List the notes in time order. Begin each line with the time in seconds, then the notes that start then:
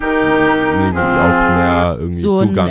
0.00 D#3 D#4 G4 A#4
0.91 F3 C4 F4 G#4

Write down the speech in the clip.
mir auch mehr irgendwie So ein Zugang.